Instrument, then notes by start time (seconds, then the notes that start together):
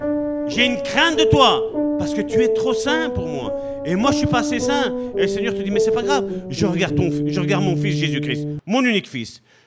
tuba
0.00 D4
0.56 C#4
1.13 A3
1.73 D4
2.29 A3
2.85 B3
3.43 C#4
4.02 D4
4.59 B3
5.13 G3
5.72 A3
6.01 G3
6.28 F#3
6.57 E3
6.86 D3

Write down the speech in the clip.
j'ai une crainte de toi parce que tu es trop saint pour moi. Et moi, je suis pas assez saint. Et le Seigneur te dit, mais c'est pas grave. Je regarde, mon fils Jésus-Christ, mon unique fils.